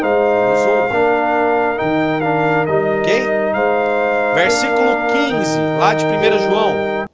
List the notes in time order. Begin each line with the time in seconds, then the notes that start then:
0.00 G#3 D#4 C5 F5
0.90 A#3 D4 A#4
1.76 D#3 D#4 G5
2.20 D4 F5
2.65 G3 D#4 D#5
3.53 G#3 C5 F5
4.42 A#3 D4 A#4
5.29 D#3 D#4 G5
6.19 G3